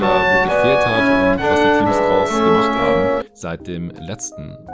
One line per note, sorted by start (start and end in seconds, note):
0.00 0.46 F#3
0.00 0.92 F#4
0.00 0.47 C#5
0.00 0.47 A5
0.47 0.93 B3
0.47 0.93 D5
0.47 1.37 G#5
0.93 1.39 C#4
0.93 1.39 E4
0.93 1.40 C#5
1.37 2.30 D4
1.37 1.85 D4
1.37 1.86 A4
1.37 1.83 F#5
1.85 2.28 G#3
1.85 2.30 B4
1.85 3.22 E5
2.28 2.75 A3
2.28 3.22 C#4
2.28 2.76 A4
2.75 3.21 A#3
2.75 3.22 C#5